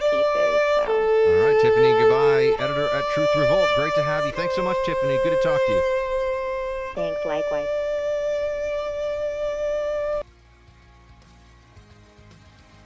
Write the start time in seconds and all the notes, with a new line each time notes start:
0.00 D5
0.86 A4
2.58 D5
4.35 C5
6.96 D5